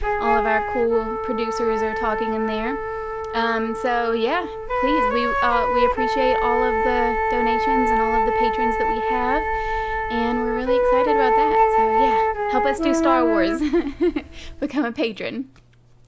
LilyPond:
\new Staff \with { instrumentName = "flute" } { \time 4/4 \tempo 4 = 141 gis'2 a'2~ | a'1~ | a'2. b'4 | cis''4 b'4 a'2~ |
a'1~ | a'1~ | a'4 b'4 a'2~ | a'4 gis'4 e'2 | }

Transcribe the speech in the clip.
All of our cool producers are talking in there. Um, so, yeah, please, we uh, we appreciate all of the donations and all of the patrons that we have, and we're really excited about that. So yeah, help us do Star Wars, become a patron.